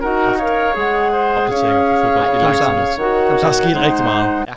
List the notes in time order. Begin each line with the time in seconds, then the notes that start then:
0.00 D#4 F#4 A#4 F#5
0.38 A#4 C#5 F5
0.73 G#3 G#4 F#5
1.12 C5
1.49 C#4 C#5 F5
2.24 C#3
2.96 D#3 F#4 F#5
3.72 G#3 D#4 C5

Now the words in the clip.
haft opdateringer på fodbold Ej, i lang tid nu. Anders. Kom så, Der er sket rigtig meget, Ja.